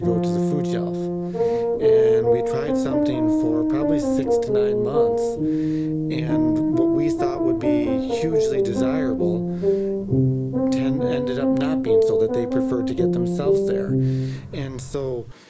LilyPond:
\new Staff \with { instrumentName = "tuba" } { \time 4/4 \tempo 4 = 134 f2. ais4 | a4 ais4 c'8 d'8 dis'4~ | dis'8 d'8 c'8 ais8 gis4 ais4 | dis2 dis'4 e'4 |
f'8 e'8 d'8 c'8 ais8 a8 g8 c'8~ | c'8 f4 g4 c4 c'8~ | c'8 b4 c'4 a4 b8 | c'4 f4 g4 c4 | }